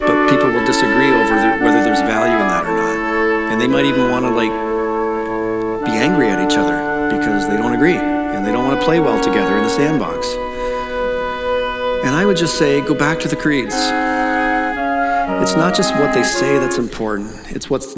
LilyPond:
<<
  \new Staff \with { instrumentName = "flute" } { \time 4/4 \tempo 4 = 114 d''4 a''4. g''8 fis''4 | e''8 d''8 cis''2 b'4 | cis''2. fis''4~ | fis''1~ |
fis''2. dis''4~ | dis''1~ | dis''2 fis''2 | f''4 dis''2 cis''4 | }
  \new Staff \with { instrumentName = "oboe" } { \time 4/4 a'1 | gis'4 a'2 b'4 | a'1~ | a'1 |
b'4 cis''2 b'4~ | b'1~ | b'2 gis'2~ | gis'4 ais'4 gis'2 | }
  \new Staff \with { instrumentName = "clarinet" } { \time 4/4 fis'4 e'2 d'8 cis'8 | b4 e'2.~ | e'2. d'4~ | d'1~ |
d'4 cis'2 fis'4~ | fis'1~ | fis'2 dis'2 | cis'4. c'16 ais16 c'4 f'4 | }
  \new Staff \with { instrumentName = "bassoon" } { \time 4/4 d'4 cis'2 d'4 | e'4 a2 gis4 | a2 a,4 d4~ | d2. d'4 |
b4 ais2 b4~ | b1~ | b2 c'2 | cis'4 fis4 gis4 cis4 | }
>>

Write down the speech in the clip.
but people will disagree over there, whether there's value in that or not. And they might even want to like be angry at each other because they don't agree and they don't want to play well together in the sandbox. And I would just say go back to the creeds. It's not just what they say that's important, it's what's